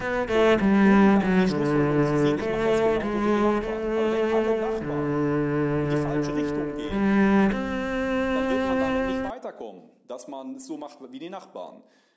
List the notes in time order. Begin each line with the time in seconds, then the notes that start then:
0.00 B3
0.28 A3
0.60 G3
1.22 F#3
1.48 D3
2.40 A3
3.02 G#3
3.62 A3
4.81 D3
6.90 G3
7.52 C4